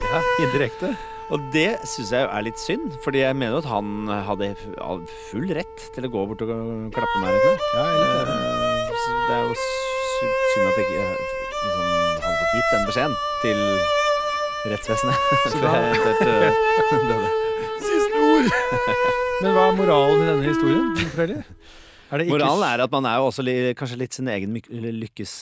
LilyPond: \new Staff \with { instrumentName = "violin" } { \time 4/4 \tempo 4 = 91 b'4 a'2.~ | a'1~ | a'2~ a'8 ais'8 c''8 d''8~ | d''8 dis''4 ais'4 c''4.~ |
c''4. d''4 e''4 d''8~ | d''2~ d''8 cis''4 a'8~ | a'2. gis'8 a'8 | b'4. a'8 gis'4 e'4 | }